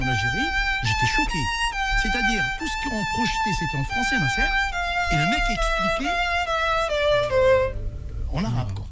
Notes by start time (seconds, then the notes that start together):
0.00 G5
0.84 A5
1.28 A#5
1.72 G5
2.59 A5
3.88 G5
4.72 F5
5.56 E5
6.03 F5
6.46 E5
6.89 D5
7.29 C5